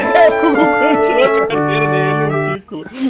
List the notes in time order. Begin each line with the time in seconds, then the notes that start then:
0.00 C#4 E4 A4 A5
0.30 G5
0.54 D4 F5
0.93 A3 E5
1.22 C#4
1.49 D3 F#4 D5
2.29 G4 E5